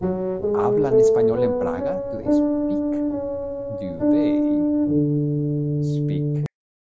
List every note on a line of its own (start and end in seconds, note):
0.01 0.41 F#3
0.41 0.86 G#3
0.90 1.34 A3
1.34 1.77 B3
1.77 2.22 C#4
2.25 3.10 D4
3.10 3.99 C#4
3.99 4.87 D4
4.87 6.43 D3